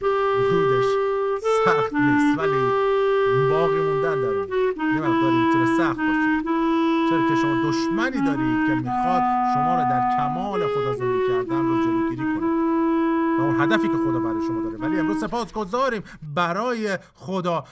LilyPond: \new Staff \with { instrumentName = "clarinet" } { \time 4/4 \tempo 4 = 126 g'2. a'4 | d'4 g'2.~ | g'4. fis'8 dis'8 e'4.~ | e'8 dis'4 e'2~ e'8~ |
e'4 cis'8 dis'4 b4.~ | b2 gis'4 fis'4 | e'4. dis'8 e'2~ | e'2. dis'4 | }